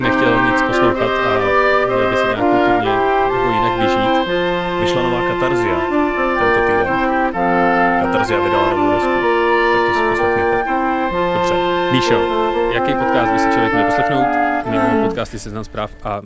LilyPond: <<
  \new Staff \with { instrumentName = "flute" } { \time 4/4 \tempo 4 = 127 c''4. d''8 dis''4 d''4 | dis''4 f''4 g''4 a''4 | g''4 a''2.~ | a''4. g''2 f''8~ |
f''4 g''8 a''2 ais''8~ | ais''4. g''2 a''8~ | a''2. g''4~ | g''4 f''2 e''4 | }
  \new Staff \with { instrumentName = "oboe" } { \time 4/4 g'2 c''4 d''4 | c''4 ais'4 c''2~ | c''1~ | c''8 d''2 c''8 g'8 a'8~ |
a'4 ais'8 c''4 d''4.~ | d''2~ d''8 c''4.~ | c''2.~ c''8 ais'8 | a'2 gis'4 a'4 | }
  \new Staff \with { instrumentName = "clarinet" } { \time 4/4 dis'4. f'8 g'2~ | g'4 f'4 g'4. f'8~ | f'8 e'8 f'2.~ | f'2~ f'8 e'4 c'8~ |
c'4. f'2~ f'8~ | f'2~ f'8 e'4 f'8~ | f'2.~ f'8 e'8~ | e'4 d'4 b4 cis'4 | }
  \new Staff \with { instrumentName = "bassoon" } { \time 4/4 c4 c'2 b4 | c'4 d'4 e'4 f'4 | c'4 f2~ f8 f'8 | e'8 d'8 c'8 ais4 c'4 f8~ |
f4. f'8 e'8 d'8 c'8 ais8~ | ais4 a8 ais4 c'4 f8~ | f4. ais8 a8 ais8 c'4 | cis'4 d'2 a4 | }
>>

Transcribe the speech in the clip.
nechtěl nic poslouchat a měl by se nějak kulturně nebo jinak vyžít? Vyšla nová katarzia tento týden. Katarzia vydala novou desku, tak tu si poslechněte. Dobře. Míšo, jaký podcast by si člověk měl poslechnout mimo uh. podcasty Seznam zpráv a